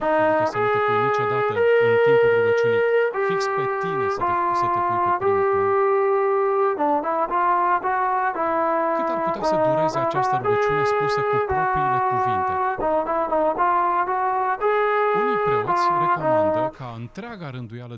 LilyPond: \new Staff \with { instrumentName = "trombone" } { \time 4/4 \tempo 4 = 115 dis'4 gis'2 ais'4~ | ais'2 g'2 | f'2 g'2~ | g'4 d'8 e'8 f'4 fis'4 |
e'2 dis'4 e'8 fis'8 | gis'2 fis'2~ | fis'8 dis'8 e'8 dis'8 f'4 fis'4 | gis'2 f'4 dis'4 | }